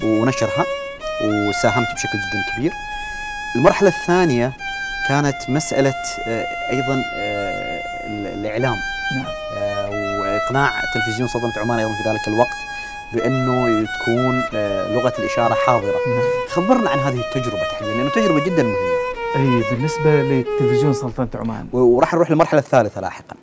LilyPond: \new Staff \with { instrumentName = "violin" } { \time 4/4 \tempo 4 = 91 cis''4. dis''8 f''4 g''4 | gis''2. g''4 | f''1~ | f''4 g''4 dis''4 e''4 |
fis''4 gis''2. | e''4 fis''8 e''8 dis''4 cis''4 | b'4 cis''4 dis''4 cis''4 | b'4 ais'8 b'16 cis''16 ais'4 gis'4 | }